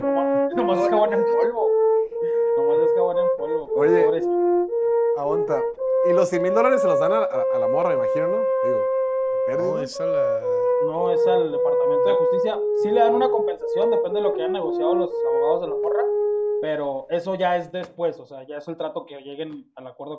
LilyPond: \new Staff \with { instrumentName = "horn" } { \time 4/4 \tempo 4 = 115 cis'4 f'4 ais'4 a'4 | ais'2 c''8 ais'8 a'4 | f'4 ais'4 gis'8 ais'8 c''4 | cis''2 c''2~ |
c''2. cis''4 | b'4 ais'4 b'2 | gis'2 ais'4 gis'8 fis'8 | f'4 ais'4 gis'2 | }